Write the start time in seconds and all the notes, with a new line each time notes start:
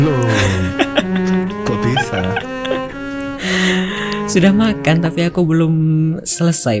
0.00 C4
0.52 C#4
1.00 F#3
1.47 G#3
1.94 A#3
2.41 C4
2.92 C#4
3.42 F#3
3.87 G#3
4.36 C#3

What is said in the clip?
Loh. Kok bisa? Sudah makan, tapi aku belum selesai,